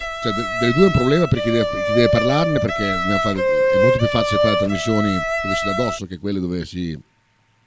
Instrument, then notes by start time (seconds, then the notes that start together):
violin
0.00 E5
1.35 D5
2.67 E5
3.37 C5
3.98 D5
4.69 E5